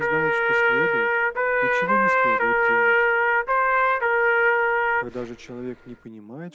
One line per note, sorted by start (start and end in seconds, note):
0.00 1.34 A#4
1.35 1.87 B4
1.87 2.39 C5
2.39 3.46 A#4
3.47 4.01 C5
4.01 5.08 A#4